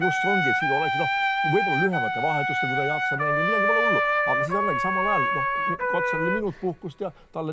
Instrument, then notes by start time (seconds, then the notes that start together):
trumpet
0.00 F#5
0.60 G5
1.92 F#5
3.19 D5
4.49 C#5
5.79 B4